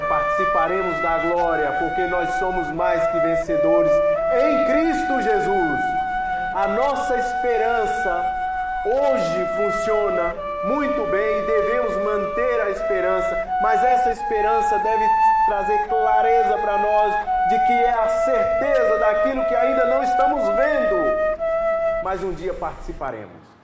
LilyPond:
\new Staff \with { instrumentName = "flute" } { \time 4/4 \tempo 4 = 87 d''4 e''4 fis''2 | e''4 d''4 e''4 fis''4~ | fis''4. e''8 fis''2~ | fis''4 e''2 d''4~ |
d''2~ d''8 e''4 fis''8~ | fis''8 gis''4 a''4 gis''8 fis''4 | gis''4 fis''4 e''4 dis''4 | e''4 fis''8 e''8 dis''4 e''4 | }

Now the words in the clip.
participaremos da glória, porque nós somos mais que vencedores em Cristo Jesus. A nossa esperança hoje funciona muito bem e devemos manter a esperança, mas essa esperança deve trazer clareza para nós de que é a certeza daquilo que ainda não estamos vendo, mas um dia participaremos.